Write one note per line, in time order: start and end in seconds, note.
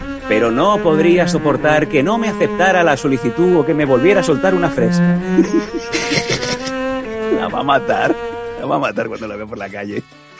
0.00 0.22 C#4
0.22 0.45 C4
0.46 0.68 A#3
0.68 0.88 G#3
0.88 1.11 G3
1.16 1.37 F3
1.37 1.58 D#3
1.58 1.81 C#3
1.84 2.94 G#3
2.94 3.85 A#3
3.87 4.31 C4
4.31 4.76 C#4
4.77 5.21 F3
5.21 5.43 F#3
5.45 5.67 G#3
5.67 6.36 A#3
6.38 6.59 B3
6.59 7.04 C4
7.04 7.49 A3
7.50 8.63 A#3